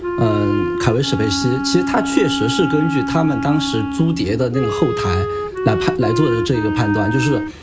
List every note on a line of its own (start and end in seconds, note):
0.00 0.99 F4
0.99 4.49 C#4
4.51 5.51 G#4
5.52 5.98 F#4
5.98 6.48 F4
6.50 7.50 D#4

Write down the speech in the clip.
嗯，凯文·史佩西其实他确实是根据他们当时租碟的那个后台来判来做的这个判断，就是